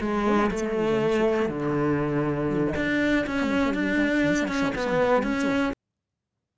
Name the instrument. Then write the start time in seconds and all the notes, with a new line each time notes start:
cello
0.00 G#3
0.51 A3
1.49 D3
2.75 D4
3.26 C#4
3.74 D4
4.48 C#4
4.75 B3
5.22 C#4